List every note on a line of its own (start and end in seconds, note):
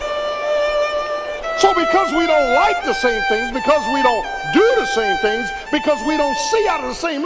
0.00 1.41 D5
1.42 2.10 E5
2.10 2.80 F5
2.80 3.51 G5
3.53 4.24 A5
4.24 5.65 G5
5.65 7.06 A5